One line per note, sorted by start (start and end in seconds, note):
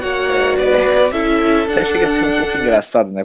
0.00 0.58 A#3
0.00 1.12 F#4
0.00 0.57 C#5
0.00 0.56 F#5
0.56 1.11 B3
0.56 1.12 B4
0.56 1.11 D5
1.11 1.67 C#4
1.11 1.68 E4
1.11 2.78 A4
1.11 1.67 E5
1.67 2.78 D4
1.67 2.78 F#5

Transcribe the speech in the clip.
É... Até chega a ser um pouco engraçado, né?